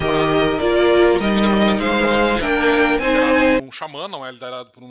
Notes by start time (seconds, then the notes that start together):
0.00 D#3 G4 A#4 D#5
0.58 A#3 F4 D5
1.19 G3 D#4 D#5
1.79 G#3 C5 F5
2.40 A#3 D4 A#4 G5
2.98 C4 D#4 C5 G#5